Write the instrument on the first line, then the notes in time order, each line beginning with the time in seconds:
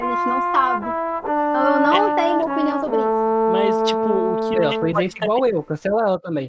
trombone
0.00 F4
0.81 E4
1.26 D4
2.45 C#4
2.88 A3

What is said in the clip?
A gente não sabe. Então, eu não É. tenho uma opinião sobre isso. Mas, tipo, o que. Ela foi pode gente igual eu, cancela ela também.